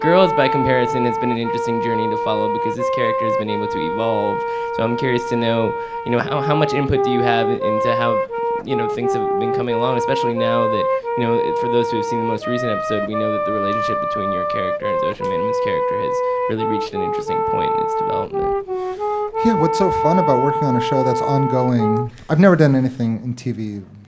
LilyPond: \new Staff \with { instrumentName = "saxophone" } { \time 4/4 \tempo 4 = 87 a'2 ais'2 | c''4 ais'2.~ | ais'4 gis'4 g'4 c''4 | ais'8 gis'8 g'4 ais'4 c''4 |
ais'2 dis''4 d''4~ | d''4. c''8 b'2 | a'8 gis'8 a'4. g'8 fis'8 gis'8 | a'2.~ a'8 gis'8 | }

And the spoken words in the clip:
Girls, by comparison, has been an interesting journey to follow because this character has been able to evolve. So I'm curious to know, you know, how, how much input do you have into how you know things have been coming along, especially now that you know for those who have seen the most recent episode, we know that the relationship between your character and Zosia Mamet's character has really reached an interesting point in its development. Yeah, what's so fun about working on a show that's ongoing? I've never done anything in TV